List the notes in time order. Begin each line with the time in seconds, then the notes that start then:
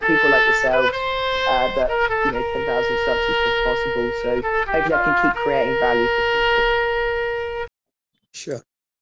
0.01 A4
0.72 B4
0.92 C5
1.88 A#4
2.09 A4
2.33 A#4
4.42 A4
4.66 G4
4.90 F4
5.34 A#4